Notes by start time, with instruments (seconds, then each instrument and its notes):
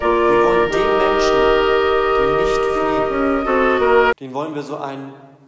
0.00 bassoon A#3, clarinet F4, oboe A#4, flute D5
0.68 bassoon D#3, clarinet G4, flute D#5
2.74 bassoon D#4
3.09 bassoon C#4
3.44 bassoon C4, clarinet F#4, oboe A4
3.79 bassoon A#3, oboe A#4